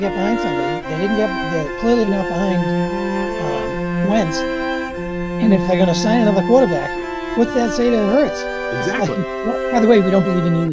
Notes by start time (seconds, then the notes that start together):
0.00 D4 F4 A#4 F5
0.80 C4 E4 C5 G5
1.65 F4 A5
2.48 F3
2.89 G3
3.27 A3
3.72 F3
4.08 C4 E4 G5
4.92 F3 F4 A5
6.56 F4
7.01 E4
7.40 D4 D5
7.83 C4
8.19 B3 G5
8.26 G4
9.05 C4 C5 E5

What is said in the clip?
get behind somebody, they didn't get they're clearly not behind um, Wentz. And if they're going to sign another quarterback, what's that say to Hurts? Exactly. Like, by the way, we don't believe in you